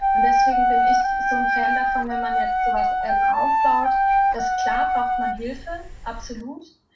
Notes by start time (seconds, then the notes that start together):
0.00 G5
0.51 F#5
1.02 G5
2.08 F#5
3.07 G5
3.33 A5
3.83 G5
4.36 F#5